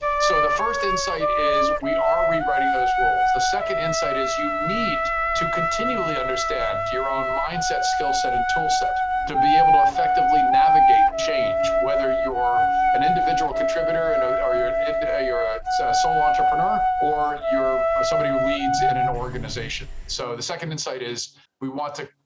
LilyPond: \new Staff \with { instrumentName = "flute" } { \time 4/4 \tempo 4 = 100 d''4 cis''4 d''4 e''4 | fis''2 e''2~ | e''1~ | e''8 fis''2. g''8~ |
g''8 fis''4 g''4 e''4.~ | e''8 fis''2 e''4.~ | e''2 fis''2~ | fis''4 e''2 fis''4 | }